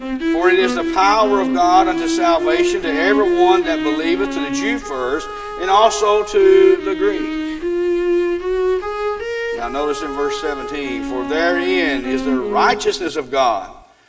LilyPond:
\new Staff \with { instrumentName = "viola" } { \time 4/4 \tempo 4 = 150 c'8 e'8 f'8 b8 e'8 d'8 c'4 | e'2 f'4 cis'4 | f'4 dis'4 cis'2 | gis'1 |
f'4 dis'2 f'4~ | f'4 fis'4 gis'4 ais'4 | gis'2. cis'4~ | cis'2 c'4 gis4 | }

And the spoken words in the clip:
For it is the power of God unto salvation to everyone that believeth, to the Jew first, and also to the Greek. Now, notice in verse 17, for therein is the righteousness of God,